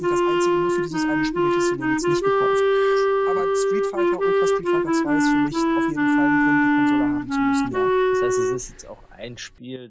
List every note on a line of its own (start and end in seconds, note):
0.00 0.88 F4
0.90 1.32 D#4
1.32 1.76 F4
1.78 2.00 D#4
2.00 2.21 F4
2.21 3.94 G4
3.94 4.16 F4
4.17 4.61 G4
4.62 4.84 F4
4.84 5.05 E4
5.05 5.48 D4
5.51 5.93 E4
5.93 7.24 D4
7.25 7.69 C#4
7.71 8.58 F#4